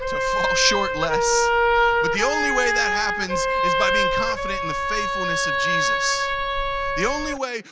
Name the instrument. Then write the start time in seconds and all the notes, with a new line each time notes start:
oboe
0.00 C5
1.09 A#4
2.17 G#4
3.29 C5
4.35 C#5